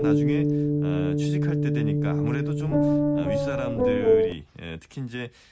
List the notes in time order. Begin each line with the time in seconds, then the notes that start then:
0.00 D3
2.71 D4
3.23 C#4
3.77 B3
4.02 A3